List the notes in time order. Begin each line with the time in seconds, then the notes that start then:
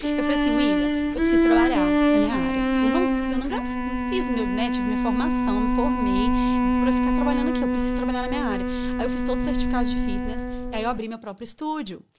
0.02 D4
1.17 E4
1.73 D4
2.29 C4
3.49 B3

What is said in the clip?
eu falei assim, William, eu preciso trabalhar na minha área. Eu não, eu não gasto, não fiz meu, né? Tive minha formação, me formei para ficar trabalhando aqui. Eu preciso trabalhar na minha área. Aí eu fiz todos os certificados de fitness, e aí eu abri meu próprio estúdio,